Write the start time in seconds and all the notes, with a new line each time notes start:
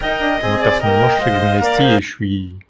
0.00 D#4 A#4 D#5 G5
0.20 D4
0.40 C4 G#4 G#5
0.60 D5
0.80 A#3 A#4 D#5 G5
1.16 G#3 C5 F5
1.59 A#3 A#4 D5
1.81 G#4 C5